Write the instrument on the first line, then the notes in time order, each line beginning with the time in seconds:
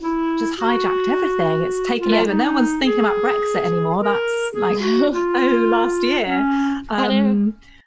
clarinet
0.00 E4
0.57 F#4
1.98 F4
2.26 D#4
2.83 G#4
4.00 A#4
4.52 G#4
4.80 F#4
5.11 F4
6.24 C#4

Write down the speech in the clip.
just hijacked everything. It's taken yeah. over. No one's thinking about Brexit anymore. That's like oh last year. Um,